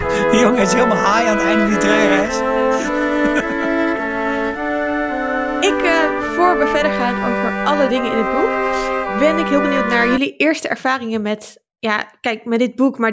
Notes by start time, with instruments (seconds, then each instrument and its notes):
0.00 bassoon E3, cello B3, trumpet G#4, flute E5
0.56 bassoon F#3, trumpet A4
1.11 bassoon G#3, cello E4, trumpet B4
1.68 bassoon E3, cello D4, trumpet G#4
2.27 bassoon A3, cello C4, trumpet A4
2.82 bassoon B3, cello D4
3.39 bassoon C#4, cello E4
3.97 bassoon A3, cello C#4
4.54 bassoon D4, cello D4, flute F#5
5.08 bassoon C4
5.66 bassoon B3, trumpet G4, flute D5
6.21 bassoon A3, trumpet A4
6.78 bassoon G3, cello G4, trumpet B4
7.93 bassoon C4, trumpet C5, flute D#5
9.04 bassoon G3, trumpet B4, flute D5
9.61 cello F4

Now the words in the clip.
Die jongen is helemaal high aan het einde van die treinreis. Ik, eh, voor we verder gaan over alle dingen in het boek, ben ik heel benieuwd naar jullie eerste ervaringen met, ja, kijk, met dit boek, maar